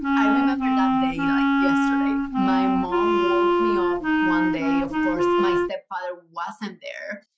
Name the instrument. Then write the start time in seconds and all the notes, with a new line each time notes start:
clarinet
0.00 C#4
0.56 C4
1.15 C#4
2.30 C4
2.88 F4
4.00 D#4
4.57 C#4
4.89 D#4
5.15 F4